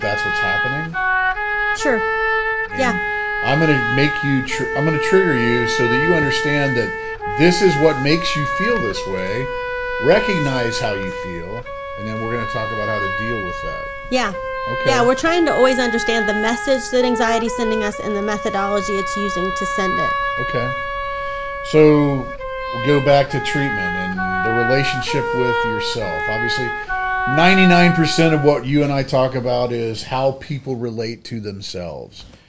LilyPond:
\new Staff \with { instrumentName = "oboe" } { \time 4/4 \tempo 4 = 67 gis'4 fis'8 gis'8 a'4 gis'4~ | gis'4 a'2. | gis'4 cis''4 b'2~ | b'4 cis''2. |
c''4 gis'2 a'8 b'8 | cis''1~ | cis''4 c''4 gis'4 fis'4 | ais'4 gis'4 fis'2 | }